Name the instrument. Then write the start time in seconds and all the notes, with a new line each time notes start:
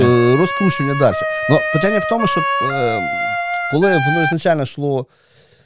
trumpet
0.01 C#5
1.10 D#5
2.17 C#5
2.69 F5
3.81 G5